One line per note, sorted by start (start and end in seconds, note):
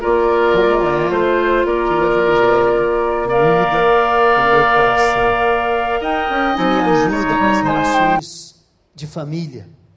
0.00 1.10 A#3
0.00 3.28 F4
0.00 1.09 A#4
0.00 1.10 D5
1.10 1.64 A3
1.10 1.65 C5
1.10 1.66 C5
1.65 6.00 A#3
1.65 3.28 A#4
1.65 3.29 D5
3.28 6.54 A#4
3.28 6.00 D5
3.28 6.03 F5
6.00 6.28 D#4
6.00 7.09 D#5
6.00 6.55 G5
6.29 6.56 C#4
6.54 6.84 C4
6.54 8.18 D#4
6.54 7.10 G#5
6.84 7.09 A#3
7.09 7.36 G#3
7.09 7.63 C#5
7.09 7.67 A#5
7.38 7.63 G3
7.63 8.17 G#3
7.63 8.18 C5
7.63 7.93 G#5
7.93 8.19 G5